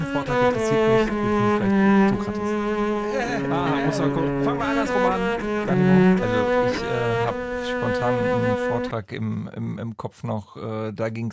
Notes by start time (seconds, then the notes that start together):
0.00 C#4
0.27 B3
0.53 A3
1.09 G#3
1.61 G3
2.13 G#3
3.26 C#3
4.60 C#4
4.86 B3
5.12 A#3
5.40 G#3
5.69 F#3
6.18 B3
6.77 A#3
7.28 B3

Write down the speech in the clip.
ein Vortrag, der interessiert mich, den finde ich vielleicht gut. Sokrates. Ah, muss man gucken. Fangen wir andersrum an, Danimo. Also ich äh, habe spontan einen Vortrag im, im, im Kopf noch, äh, da ging